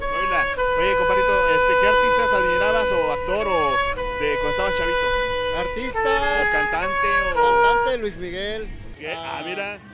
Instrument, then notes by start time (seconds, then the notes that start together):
oboe
0.00 C#5
0.57 B4
3.39 C#5
3.96 B4
5.94 A4
6.21 G#4
6.81 C#5
7.35 A#4